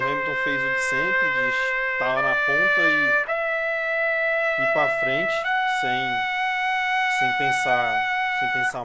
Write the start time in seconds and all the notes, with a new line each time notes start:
0.00 C5
2.16 D5
3.27 E5
5.43 F#5